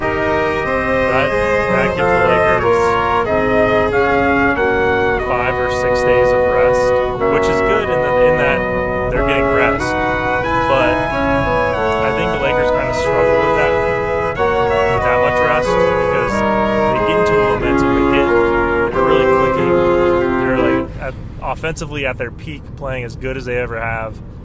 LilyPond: <<
  \new Staff \with { instrumentName = "trumpet" } { \time 4/4 \tempo 4 = 92 dis''2. f''8 dis''8 | cis''4 dis''4 f''4 fis''4 | dis''2. e''4 | dis''2 e''4 fis''4 |
gis''2 fis''4. e''8~ | e''2 fis''8 e''8 dis''4 | cis''2 c''4 gis'4 | ais'4 c''4 gis'4 g'4 | }
  \new Staff \with { instrumentName = "violin" } { \time 4/4 ais'4 c''2. | ais'4 gis'2 fis'4~ | fis'1~ | fis'2 gis'4 b'4~ |
b'4 cis''2 b'4~ | b'2 cis''4 b'4~ | b'4 ais'4 gis'4 f'4~ | f'4 g'4 f'4. e'8 | }
  \new Staff \with { instrumentName = "trombone" } { \time 4/4 g'2 gis'4 a'4 | f'4 dis'4 cis'2 | b2. cis'4 | b4 fis4 cis'4 fis'4 |
e'2. dis'4 | gis'2 fis'2 | gis'4 dis'2 cis'4~ | cis'4 c'2. | }
  \new Staff \with { instrumentName = "bassoon" } { \time 4/4 dis'4 c'4 gis8 fis8 f4 | ais4 c'4 cis'4 ais4 | b4 b,4 b4 ais4 | b2 cis'4 dis'4 |
e'8 dis'8 cis'8 b8 a4 b4 | e2 ais4 b4 | f4 g4 gis4 cis'4 | ais4 e4 f4 c4 | }
>>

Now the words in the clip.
that that gives the Lakers five or six days of rest, which is good in the in that they're getting rest. But I think the Lakers kind of struggle with that with that much rest because they get into a momentum. They get they're really clicking. They're like at, offensively at their peak, playing as good as they ever have,